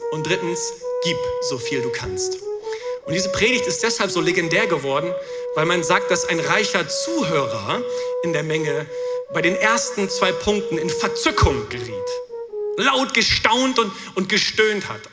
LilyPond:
\new Staff \with { instrumentName = "horn" } { \time 4/4 \tempo 4 = 149 ais'2 b'2 | ais'4 fis'4 gis'8 a'8 b'8 cis''8~ | cis''8 b'4 ais'8 fis'4 b'4 | cis''4 b'2.~ |
b'4 cis''2 b'4~ | b'4 ais'4 b'4 cis''4~ | cis''8 b'16 ais'16 b'4 ais'2 | gis'4 fis'8 b'4 ais'8 gis'4 | }